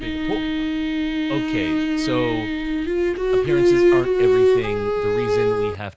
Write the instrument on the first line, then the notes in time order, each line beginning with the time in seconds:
viola
0.00 D#4
2.86 F4
3.16 F#4
3.46 F4
4.03 F#4
4.62 G#4